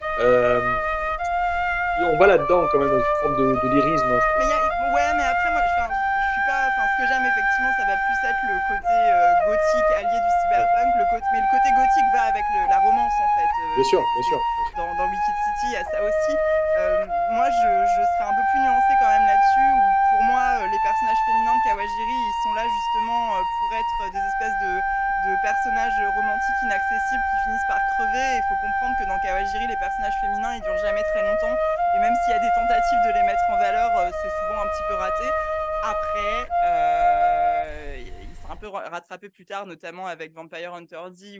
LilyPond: \new Staff \with { instrumentName = "flute" } { \time 4/4 \tempo 4 = 51 dis''4 f''4 d''4 dis''4 | f''4 g''2~ g''8 f''8 | dis''8 f''4 g''4 gis''16 g''16 gis''8 ais''8~ | ais''8 gis''4 dis''4 f''4 g''8~ |
g''4. a''4 ais''4.~ | ais''8 g''2.~ g''8~ | g''2 dis''4 f''4~ | f''4 dis''2 f''4 | }